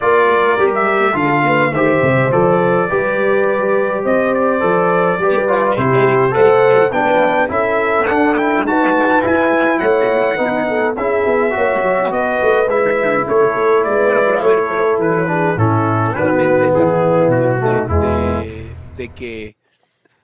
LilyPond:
<<
  \new Staff \with { instrumentName = "trumpet" } { \time 4/4 \tempo 4 = 104 d''4~ d''16 e''8. f''4 e''4 | d''2. dis''8 d''8~ | d''2 c''4 fis''4 | g''4 e''4 fis''8 g''8 a''4 |
gis''4 fis''2 e''4~ | e''4 dis''4 e''4 cis''4 | d''4 cis''4 b'4 a'4 | b'4 gis'4 fis'4 e'4 | }
  \new Staff \with { instrumentName = "horn" } { \time 4/4 ais'2 a'8 b'8 c''4~ | c''4 b'2 c''4~ | c''4 b'4 g'4 c''4 | b'4 a'2 b'4~ |
b'4 cis''4 b'8 a'8 gis'4 | cis''4 b'2 a'4 | b'4 a'4. gis'8 e'4 | fis'4 e'4. dis'8 b4 | }
  \new Staff \with { instrumentName = "trombone" } { \time 4/4 f'4 g'4 f'4 g'4 | a'4 g'2. | a'4 g'8 f'8 e'4 a'4 | d'4 e'4 d'8 e'8 fis'4 |
e'2 dis'4 e'4 | fis'2 e'2~ | e'2~ e'8 d'8 cis'4 | b2~ b8 a8 gis4 | }
  \new Staff \with { instrumentName = "tuba" } { \time 4/4 ais4 g4 d4 dis8 c8 | f4 g2 c'4 | f4 g4 c4 a4 | b4 cis'4 d'4 dis'4 |
e'4 a4 b4 cis'8 b8 | ais8 fis8 b8 a8 gis4 a4 | gis4 a4 e4 a,4 | dis4 e4 b,4 e,4 | }
>>